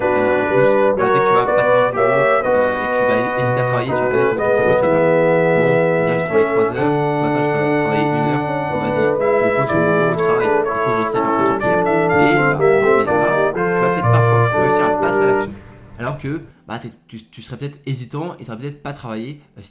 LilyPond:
<<
  \new Staff \with { instrumentName = "trumpet" } { \time 4/4 \tempo 4 = 124 b'2 cis''4 d''4 | e''4 dis''2. | b'4 dis''4 e''2~ | e''2 fis''2~ |
fis''2. e''4 | d''4 cis''8 b'8 cis''4 a'4 | d''8 e''8 f''4 e''4 d''4 | c''4 d''2 ais'4 | }
  \new Staff \with { instrumentName = "horn" } { \time 4/4 fis'4 b'4 ais'4 b'4 | cis''4 b'2. | fis'4 b'8 a'8 gis'2~ | gis'4 a'2.~ |
a'2 b'2 | gis'4 a'8 gis'8 a'4 e'4 | a'2 g'4 f'8 g'8 | a'4 ais'4 a'4 g'4 | }
  \new Staff \with { instrumentName = "trombone" } { \time 4/4 d'2 fis'2 | g'4 fis'2. | dis'8 cis'8 b2.~ | b4 cis'4 d'2~ |
d'2. e'4~ | e'4. d'8 e'4 cis'4 | d'4. c'8 ais8 c'8 d'8 dis'8 | f'2 d'2 | }
  \new Staff \with { instrumentName = "tuba" } { \time 4/4 b4 g4 fis4 b4 | ais4 b2 b,4 | b8 a8 gis8 fis8 e2~ | e4 a4 d2~ |
d4 d'8 cis'8 b8 a8 gis4 | e4 a2~ a8 g8 | f8 e8 d4 g8 a8 ais4 | f4 ais,4 fis4 g4 | }
>>